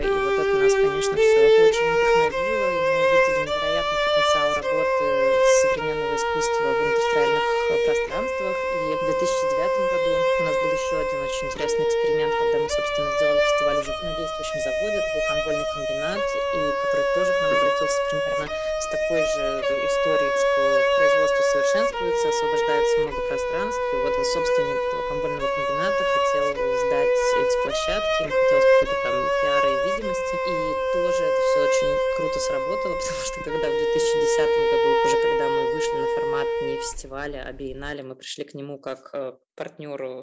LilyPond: \new Staff \with { instrumentName = "violin" } { \time 4/4 \tempo 4 = 52 g'4 a'8 ais'8 c''4 d''4 | c''4 ais'2 c''4~ | c''2 ais'4 d''4 | dis''2 cis''2 |
dis''4 cis''2 ais'4 | b'2 cis''4 b'4 | dis''8 c''8 cis''4 c''2~ | c''4 ais'2. | }